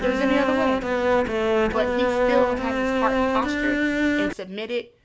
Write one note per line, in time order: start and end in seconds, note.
0.00 0.82 C4
0.82 1.25 B3
1.27 1.70 A3
1.72 2.57 B3
2.57 3.43 C4
3.43 4.30 D4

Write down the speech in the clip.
there's any other way, but he still had his heart postured and submitted